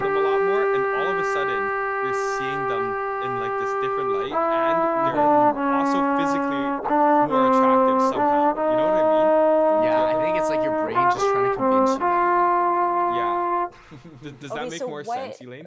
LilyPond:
\new Staff \with { instrumentName = "trombone" } { \time 4/4 \tempo 4 = 140 g'1~ | g'1~ | g'2 e'2 | d'4 cis'2. |
d'4 c'2 d'4 | dis'1~ | dis'4. f'8 g'4 c'4 | f'1 | }